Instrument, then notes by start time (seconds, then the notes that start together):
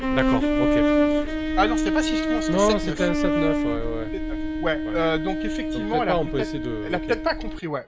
viola
0.00 C4
0.41 D4
1.26 D#4
2.97 D4
3.78 D#4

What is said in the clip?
d'accord, ok. Ah non, c'était pas 6 mois, c'était Non, 7, c'était un 7-9, ouais, ouais. Ouais, Ouais. donc Donc effectivement, peut-être elle a on peut essayer de... elle a ok. peut-être pas compris, ouais.